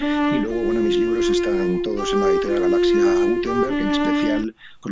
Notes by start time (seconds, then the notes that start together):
0.00 D4
0.50 F4
1.97 G4
2.47 F4
3.46 G4
3.68 D4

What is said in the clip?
y luego, bueno, mis libros están todos en la editorial Galaxia Gutenberg, en especial con